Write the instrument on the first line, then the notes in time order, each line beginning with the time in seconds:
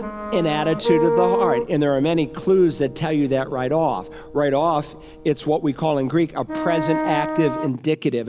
bassoon
0.00 G#3
0.83 A#3
1.63 D#3
6.48 D#4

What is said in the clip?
an attitude of the heart. And there are many clues that tell you that right off. Right off, it's what we call in Greek a present active indicative.